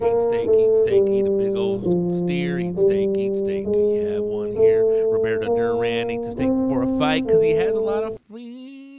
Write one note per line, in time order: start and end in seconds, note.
0.00 0.45 A#3
0.45 0.89 A3
0.89 1.80 G3
1.84 2.75 F3
2.76 3.64 G3
3.64 4.55 G#3
4.55 5.45 A3
5.45 6.36 A#3
6.38 7.25 C4
7.25 8.16 A3